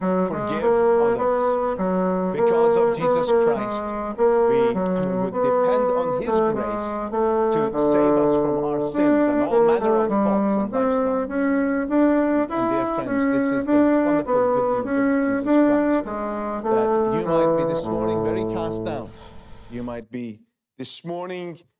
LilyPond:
\new Staff \with { instrumentName = "bassoon" } { \time 4/4 \tempo 4 = 101 fis8 gis8 ais4 b4 fis4 | ais4 b8 ais8 gis4 ais4 | fis4 b4. a8 gis4 | a4 d2 d'4 |
ais8 a8 g4 c'4 cis'4 | d'4 e'4 cis'4 d'4 | b4 cis'4 d'4 gis4 | a4 e4 a,2 | }